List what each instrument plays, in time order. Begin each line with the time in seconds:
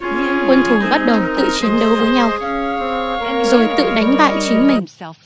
0.00 bassoon C#4, clarinet F4, oboe G#4, flute C#5
0.79 bassoon C4, clarinet D#4, flute D#5
1.21 oboe A#4
1.59 bassoon G#3, clarinet G#4, oboe C5
2.39 bassoon C#4, oboe C#5, flute F5
2.79 bassoon C4
3.19 bassoon A#3, clarinet A#4
3.61 bassoon G#3
3.98 bassoon G3, flute D#5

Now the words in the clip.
quân thù bắt đầu tự chiến đấu với nhau. rồi tự đánh bại chính mình.